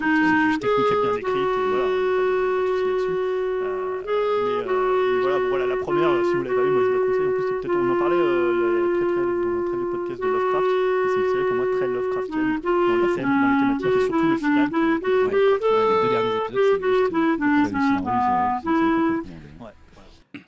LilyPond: \new Staff \with { instrumentName = "clarinet" } { \time 4/4 \tempo 4 = 100 dis'4 gis'4 fis'2~ | fis'2~ fis'8. gis'4 fis'16~ | fis'4.~ fis'16 f'4 fis'4~ fis'16~ | fis'8. f'2.~ f'16~ |
f'4 fis'2.~ | fis'8 dis'8 f'4 cis'4 fis'8 e'8 | d'8 e'8 fis'8 g'8 a'4. g'8 | fis'8 e'8 d'8 cis'8 b4 e'4 | }